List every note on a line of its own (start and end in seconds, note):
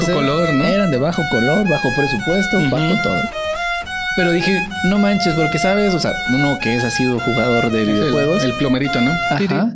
0.00 1.10 E5
1.12 1.64 F#5
1.64 2.19 G#5
2.19 2.74 F#5
2.76 3.31 F5
3.32 3.55 D#5
3.55 3.83 F5
3.85 4.39 F#5
4.39 4.66 G#5
4.70 4.94 F#5
4.94 6.04 F5
6.04 6.59 F#5
6.59 7.14 G#5
7.18 7.69 F5
7.69 8.79 D#5
8.83 9.36 F5